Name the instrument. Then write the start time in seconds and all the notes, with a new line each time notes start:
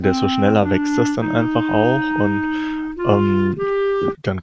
clarinet
0.00 C4
0.60 D4
1.18 D#4
2.95 F4
3.56 G4